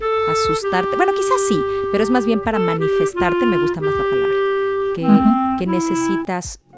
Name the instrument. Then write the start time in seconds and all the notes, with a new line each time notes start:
clarinet
0.00 A4
0.61 G4
2.51 A4
2.78 G4
3.13 F4
3.79 G4
4.99 C4
5.65 E4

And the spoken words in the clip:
asustarte. Bueno, quizás sí, pero es más bien para manifestarte, me gusta más la palabra, que, que necesitas